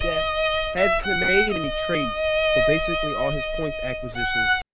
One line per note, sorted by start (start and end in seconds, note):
0.00 0.75 D#5
0.77 1.02 E5
1.03 1.49 F#5
1.49 4.12 D#5
4.15 4.62 F#5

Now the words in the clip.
depth. Hasn't made any trades, so basically all his points acquisitions